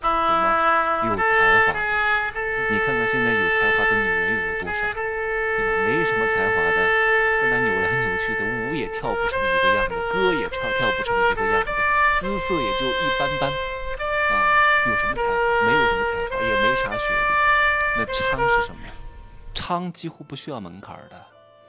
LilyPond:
\new Staff \with { instrumentName = "oboe" } { \time 4/4 \tempo 4 = 103 e'2 a'4 gis'4 | a'1 | gis'8 a'2.~ a'8~ | a'2.~ a'8 ais'8 |
c''4 ais'4 c''4 ais'8 a'8 | d''4 c''2. | d''2 ais'2 | c''4 d''2 c''8 ais'8 | }